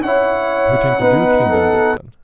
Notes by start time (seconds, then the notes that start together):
0.00 C#4 E4 C#5 F#5
0.99 B3 D#4 B4
1.50 A4